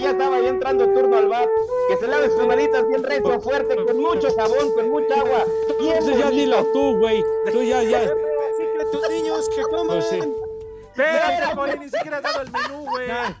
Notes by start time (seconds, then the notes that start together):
0.00 F#4
0.67 G4
1.36 A4
1.68 B4
2.04 A4
3.07 G#4
3.41 A4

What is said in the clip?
Ya estaba ahí entrando turno al bar. Que se lave sus manitas bien recio, fuerte, con mucho jabón, con mucha agua. Entonces ya dila tú, güey. Tú ya, ya. Pepe, así que tus niños que coman. Pues sí. Espérate, Poli, ni siquiera has dado el menú, güey.